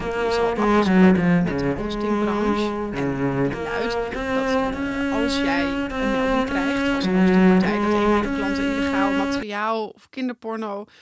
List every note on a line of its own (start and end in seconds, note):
0.00 0.56 A#3
0.56 0.85 G#3
0.85 1.15 F#3
1.16 1.46 F3
1.49 1.76 C#3
1.76 2.93 G#3
2.93 3.51 C#3
3.53 4.11 A#3
4.14 4.73 C4
4.73 5.90 C#4
5.90 6.47 C4
6.47 7.03 C#4
7.03 7.62 F#3
7.66 8.24 G#3
8.24 9.41 C#4